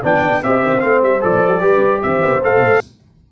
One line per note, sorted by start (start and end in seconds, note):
0.00 0.43 B3
0.00 0.42 D4
0.00 0.40 D5
0.00 0.43 G5
0.43 0.82 C4
0.43 0.79 G4
0.43 1.60 C5
0.43 0.80 E5
0.79 1.02 A3
0.79 1.19 C4
0.79 1.00 F5
1.02 1.22 G3
1.02 1.23 E5
1.21 1.62 F3
1.21 1.61 A4
1.21 2.02 D5
1.60 2.02 G3
1.60 2.41 G4
1.60 2.00 B4
2.02 2.22 C4
2.02 2.80 C5
2.02 2.42 E5
2.22 2.42 B3
2.43 2.80 A3
2.43 2.80 A4
2.43 2.80 F5